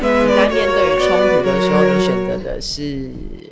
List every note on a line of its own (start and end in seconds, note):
0.00 0.49 G#3
0.00 0.48 B3
0.00 0.49 B4
0.00 0.26 E5
0.27 0.50 D5
0.48 0.97 A#3
0.48 2.40 F#4
0.48 1.20 C#5
0.48 0.98 C#5
0.98 1.44 B3
0.98 1.44 D5
1.20 1.43 B4
1.43 2.40 F#3
1.43 2.39 A#4
1.43 2.40 C#5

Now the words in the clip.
你在面对于冲突的时候，你选择的是